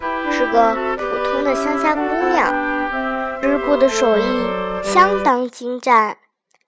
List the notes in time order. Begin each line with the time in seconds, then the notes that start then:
0.00 E4 G4 B4
0.23 D4
0.46 C4 E5
0.72 F#4 A4
0.96 B3 G4 B4 D5
1.44 C#4 E4 E5
1.92 D4 F#4 A4 F#5
2.16 C4 E4
2.40 B3 D4 G4 G5
2.90 C4 E5
3.39 G4 C5
3.60 B3
3.86 A3 A4
4.11 G3
4.32 F#3 D5
4.83 G3 G4 B4